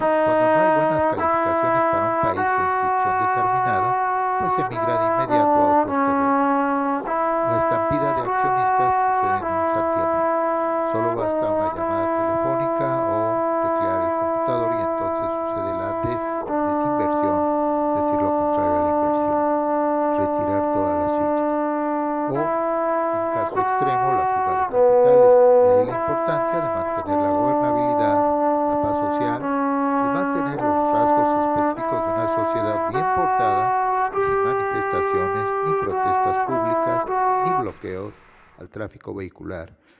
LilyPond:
\new Staff \with { instrumentName = "trombone" } { \time 4/4 \tempo 4 = 51 dis'4 e'4 fis'2 | e'8 d'8 cis'4 e'4 fis'4 | e'4. dis'8 e'2~ | e'2 d'2~ |
d'2. e'4 | fis'4 b4 e'4 d'4~ | d'4 cis'4 d'4 e'4 | fis'4 g'4. fis'8 e'8 fis'8 | }